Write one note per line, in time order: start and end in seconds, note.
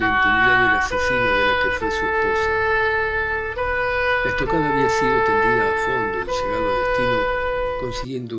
0.00 0.89 F#4
0.90 1.80 B4
1.80 3.56 A4
3.56 4.45 B4
4.46 6.25 A4
6.27 8.05 B4